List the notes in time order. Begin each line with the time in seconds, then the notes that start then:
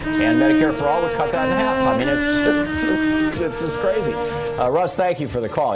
0.03 D#4
0.69 A#3
1.33 C4
2.02 D4
2.65 D#4
3.33 A#3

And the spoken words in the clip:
and Medicare for all would cut that in half. I mean, it's just, just it's just crazy. Uh, Russ, thank you for the call.